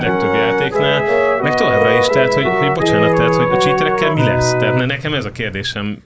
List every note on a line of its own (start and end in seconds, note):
0.00 0.73 F#3
0.00 0.71 C#4
0.00 0.70 A#4
0.00 0.69 F#5
0.71 1.07 G#3
0.71 1.39 G#4
0.71 1.05 B4
0.71 1.42 E5
1.06 1.41 A#3
1.06 1.40 C#5
1.39 1.75 B3
1.39 2.07 F#4
1.39 2.44 B4
1.39 2.08 D#5
1.76 2.08 A#3
2.08 2.42 G#3
2.08 2.44 E4
2.08 2.77 E5
2.44 2.78 F#3
2.44 2.78 F#4
2.44 2.78 A#4
2.78 3.47 E3
2.78 3.47 G#4
2.78 3.81 B4
2.78 3.13 D#5
3.13 4.16 C#5
3.50 4.16 F#3
3.50 4.00 F#4
3.81 4.16 A#4
4.00 4.16 E4
4.16 4.85 B2
4.16 4.85 D#4
4.16 4.85 F#4
4.16 4.86 B4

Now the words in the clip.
legtöbb játéknál, meg továbbra is, tehát, hogy, hogy bocsánat, tehát, hogy a cheaterekkel mi lesz? Tehát nekem ez a kérdésem